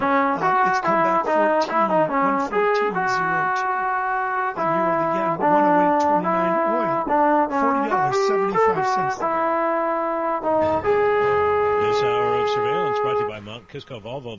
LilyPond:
\new Staff \with { instrumentName = "trombone" } { \time 4/4 \tempo 4 = 144 cis'4 fis'4 e'4 dis'4 | e'8 dis'8 cis'4 gis'4 fis'4~ | fis'2. e'4~ | e'4 d'2 e'4~ |
e'4 d'4 cis'4 fis'8 g'8~ | g'8 a'8 fis'4 e'2~ | e'4 dis'4 gis'2~ | gis'1 | }